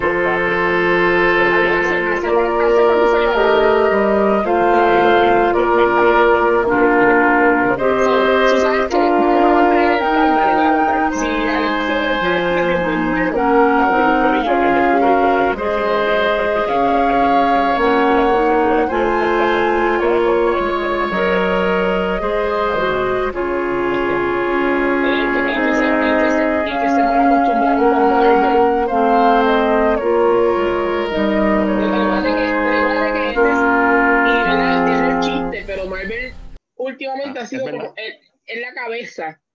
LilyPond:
<<
  \new Staff \with { instrumentName = "flute" } { \time 4/4 \tempo 4 = 54 c''2 d''4 dis''4 | f''4 d''4 ais'4 dis''4 | f''4 g''4 gis''2 | fis''4 f''4 dis''4 f''4 |
fis''4 gis''4 cis''4 dis''4~ | dis''4 cis''2 dis''4 | f''4 fis''4 f''8 dis''8 cis''4 | dis''8 cis''8 c''4 ais'4 gis'4 | }
  \new Staff \with { instrumentName = "oboe" } { \time 4/4 a'2 ais'2 | c''4 ais'4 f'4 c''4 | ais'2 c''2 | ais'4 gis'8 ais'8 c''4 cis''4~ |
cis''4 c''4 cis''2 | c''4 gis'2.~ | gis'4 ais'4 c''4 ais'4~ | ais'4 gis'4 f'2 | }
  \new Staff \with { instrumentName = "clarinet" } { \time 4/4 f'2. g'4 | f'2 d'4 g'4 | f'4 dis'2 f'8 dis'8 | cis'8 dis'8 f'8 fis'8 gis'2 |
cis'8 dis'8 f'2 ais'4 | gis'8 fis'8 f'2 dis'4 | cis'2 c'4 f'4 | dis'2 cis'4 c'4 | }
  \new Staff \with { instrumentName = "bassoon" } { \time 4/4 f2 ais4 a8 g8 | a4 ais2 c'4 | d'4 dis'4 gis4 f4 | ais8 c'8 cis'4 gis4 cis'4 |
ais4 a4 ais8 gis8 fis4 | gis4 cis4 cis'4 c'4 | cis'4 ais4 a4 ais8 gis8 | g4 gis4 ais4 f4 | }
>>